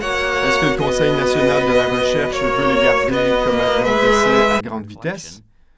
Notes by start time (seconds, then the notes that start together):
0.00 A#3 F#4 C#5 F#5
0.78 B3 B4 D#5
2.30 A#3 C#5
3.09 B3 B4 D#5
3.47 A#3
3.84 G#3 G#4 E5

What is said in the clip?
Est-ce que le Conseil national de la recherche veut les garder comme avions d'essai à grande vitesse?